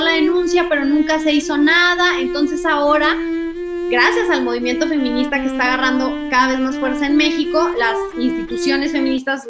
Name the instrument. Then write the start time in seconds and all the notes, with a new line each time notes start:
viola
0.00 F#4
0.36 F4
0.71 D#4
1.41 F4
2.87 E4
3.54 F4
4.60 E4
4.96 D4
5.31 C4
5.63 D4
6.36 C4
6.69 D4
7.08 E4
7.43 F4
7.76 G4
8.12 E4
8.48 F4
8.82 E4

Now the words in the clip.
la denuncia, pero nunca se hizo nada, entonces ahora, gracias al movimiento feminista que está agarrando cada vez más fuerza en México, las instituciones feministas